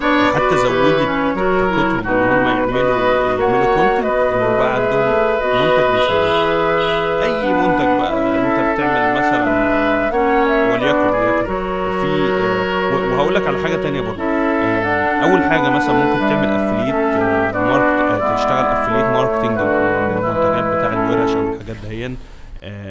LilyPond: <<
  \new Staff \with { instrumentName = "flute" } { \time 4/4 \tempo 4 = 89 d''4 cis''2 b'4 | dis''4 fis''4 dis''4 e''4 | dis''4 e''2 fis''4 | e''4 fis''4 e''4 fis''8 e''8 |
d''4 cis''2.~ | cis''4 e''4 fis''2 | e''2 d''2 | cis''4 b'2 a'4 | }
  \new Staff \with { instrumentName = "oboe" } { \time 4/4 cis''8 b'4. ais'4 fis'4 | b'4 cis''4 b'2~ | b'1~ | b'8 a'4. b'4 cis''4 |
fis'8 gis'8 ais'2.~ | ais'4 a'2 b'4~ | b'4 a'8 g'8 fis'4 e'4~ | e'4 fis'4 e'2 | }
  \new Staff \with { instrumentName = "clarinet" } { \time 4/4 d'8 fis'8 g'8 cis'8 fis'8 e'8 dis'4 | fis'2. gis'4 | fis'4 gis'2 d'4 | e'4 d'2 cis'4 |
d'8 e'8 fis'2.~ | fis'4 e'4 d'2~ | d'4 cis'4 d'4 b4 | a4. gis16 fis16 gis4 cis'4 | }
  \new Staff \with { instrumentName = "bassoon" } { \time 4/4 b4 e4 fis4 b,4 | b4 ais4 b8 a8 gis8 a8 | b4 e2 b4 | cis'4 d'4 gis4 ais4 |
b4 fis2.~ | fis4 cis'4 d'8 cis'8 b8 a8 | g4 a4 b4 gis4 | a4 d4 e4 a,4 | }
>>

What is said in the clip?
وحتى زودت طاقتهم إن هم يعملوا يعملوا content إنه بقى عندهم منتج بيسوقوه. أي منتج بقى أنت بتعمل مثلا آه، وليكن وليكن في آه، وهقول لك على حاجة تانية برضو آم، أول حاجة مثلا ممكن تعمل affiliate market آه، تشتغل affiliate marketing للمنتجات بتاع الورش أو الحاجات دهيا.